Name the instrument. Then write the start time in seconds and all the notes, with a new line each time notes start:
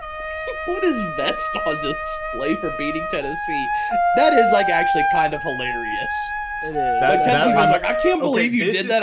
flute
0.00 D#5
3.20 G#5
3.90 F5
4.58 G5
5.30 G#5
6.72 F#5
7.42 F5
7.78 D#5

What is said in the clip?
he put his vest on display for beating Tennessee. That is like actually kind of hilarious. It is. That- Like Tennessee was I'm- like, I can't okay, believe you did that.